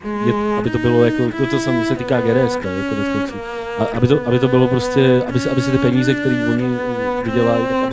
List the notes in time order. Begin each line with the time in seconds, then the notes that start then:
0.03 G#3
0.64 D#4
1.32 E4
1.95 B3
2.63 C#4
3.28 A#3
3.97 B3
5.29 C#4
5.93 D4
6.59 B3
7.26 C4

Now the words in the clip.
je, aby to bylo jako, to, to sami se týká GDS, jo, konec konců, a, aby, to, aby to bylo prostě, aby aby se ty peníze, které oni vydělají, tak aby